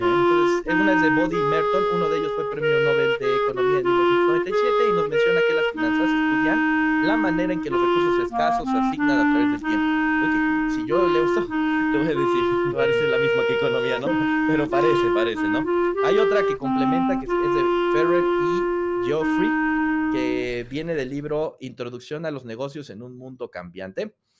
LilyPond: \new Staff \with { instrumentName = "clarinet" } { \time 4/4 \tempo 4 = 94 f'4 dis'4 gis'2 | ais'4 gis'8 fis'8 f'4 gis'4 | ais'4 dis'2. | f'4 ais8 c'8 d'4 dis'4~ |
dis'4 f'4 dis'4 f'4 | ais'2 dis'4 f'4 | dis'8 f'8 g'4 c'4 f'4~ | f'2 dis'2 | }